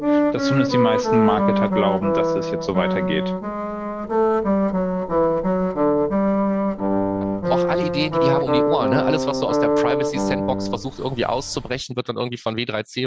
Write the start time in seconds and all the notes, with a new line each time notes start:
0.00 D4
0.35 C#4
0.69 B3
1.02 A3
1.36 G3
1.69 F#3
2.00 E3
2.73 F#3
3.40 G#3
4.08 A3
4.43 G3
4.72 F#3
5.08 E3
5.43 F#3
5.74 D3
6.09 G3
6.77 G2
7.41 F3
8.10 E3
8.45 D3
8.77 C3
9.46 D3
10.12 G2